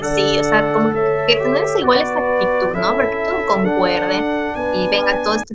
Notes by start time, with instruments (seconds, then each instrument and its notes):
0.00 tuba D3, trombone A4, horn D5, trumpet F#5
0.92 tuba A3, horn C#5, trumpet E5
1.39 trombone G4
1.82 tuba B3, trombone F#4, horn B4, trumpet D5
2.73 tuba C#4, trombone E4, horn A4, trumpet E5
3.62 tuba D4, trombone D4, trumpet F#5
4.55 tuba B3, horn B4, trumpet G#5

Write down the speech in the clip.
así. O sea, como que tener esa, igual esa actitud, ¿no? Porque todo concuerde y venga toda esta